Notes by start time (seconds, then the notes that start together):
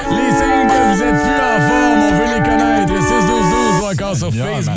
0.00 C#4 E4 A4 G#5
0.48 G5
0.96 D4 F#5
2.39 G5
2.85 F#4 D5 A5
3.35 C#5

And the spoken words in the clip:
Les signes que vous êtes plus en forme, on veut les connaître. 6-12-12 ou encore sur Bien, Facebook.